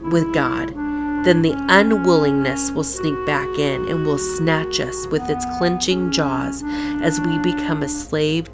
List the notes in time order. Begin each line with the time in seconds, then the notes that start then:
0.00 E4
0.72 D4
1.44 C#4
2.93 F#4
5.13 B3
5.85 C#4
6.58 D4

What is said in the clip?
with God, then the unwillingness will sneak back in and will snatch us with its clenching jaws as we become a slave